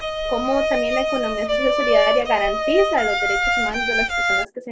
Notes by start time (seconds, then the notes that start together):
0.00 D#5
1.48 D5
2.25 D#5
2.97 F5
3.73 G5
4.09 F5